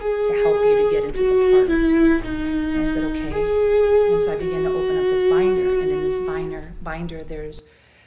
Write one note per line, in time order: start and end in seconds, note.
0.00 1.09 G#4
1.14 1.68 F#4
1.68 2.22 E4
2.23 3.30 D#4
3.30 4.39 G#4
4.39 6.57 F#4